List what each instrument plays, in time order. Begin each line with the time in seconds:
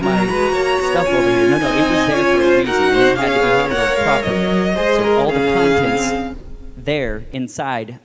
0.00 cello F#3, viola F#4, violin A#4 A#5
0.29 cello G#3, violin B4
0.52 cello A#3, violin C#5
0.80 cello B3
1.05 cello C#4, viola F4, violin G#5
1.59 cello C4, viola D#4, violin D#5
2.11 cello C#4, viola F4, violin C#5
2.38 violin C5
2.65 cello D#4, viola F#4, violin A#4 F#5
2.93 violin C5
3.15 cello C#4, viola G#4, violin C#5 F5
3.40 cello B3
3.69 cello A#3, viola A#4, violin F#5
3.96 cello G#3, violin F5
4.22 cello F#3, violin D#5
4.74 cello G#3, viola G#4, violin C5
5.02 violin A#4
5.26 cello C#3, viola C#4, violin G#4 F5
5.80 viola C4